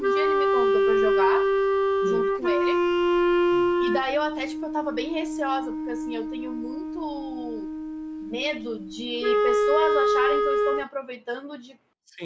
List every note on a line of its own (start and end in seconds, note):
0.00 2.40 G4
2.41 4.00 F4
4.00 9.20 D#4
9.21 10.81 G#4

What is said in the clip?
Um dia ele me convidou pra jogar, junto com ele. Uhum. E daí eu até, tipo, eu tava bem receosa. Porque, assim, eu tenho muito medo de pessoas acharem que eu estou me aproveitando de Sim.